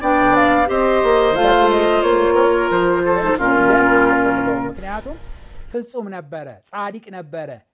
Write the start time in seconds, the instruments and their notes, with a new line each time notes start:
0.00 bassoon B3, clarinet D4, oboe D5, flute G5
0.35 flute F5
0.65 bassoon C4, clarinet G4, oboe C5, flute D#5
1.02 bassoon A#3
1.34 bassoon A3, clarinet F4, flute F5
1.70 flute D#5
2.02 bassoon A#3, flute C#5
2.34 oboe A#4
2.70 bassoon F3, flute C5
3.05 oboe A4
3.20 clarinet D#4
3.38 bassoon A#2, clarinet C#4, oboe F4, flute A#4